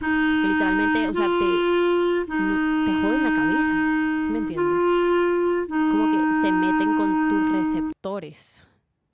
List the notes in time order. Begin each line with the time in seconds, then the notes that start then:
0.01 D#4
1.13 F4
2.27 D#4
4.53 F4
5.67 D#4